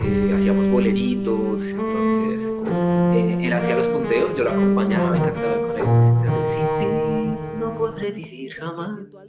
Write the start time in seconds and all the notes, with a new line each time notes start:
0.01 G3
1.77 A3
2.68 F3
3.58 A#3
4.03 G#3
4.48 G3
4.93 F3
5.16 D#3
5.35 A#3
5.83 A#2
6.27 D#3